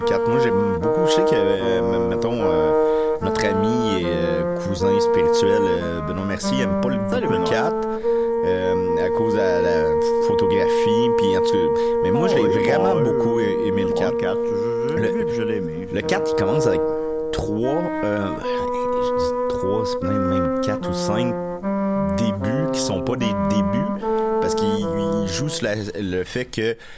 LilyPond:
\new Staff \with { instrumentName = "bassoon" } { \time 4/4 \tempo 4 = 75 ais4 dis4 ais,4 dis4 | a4 f4 ais4~ ais16 gis8. | g4 a4 ais2~ | ais1~ |
ais1 | dis2 dis'4 b4~ | b4 c'4 f4 g4 | c4 g4 a4 e4 | }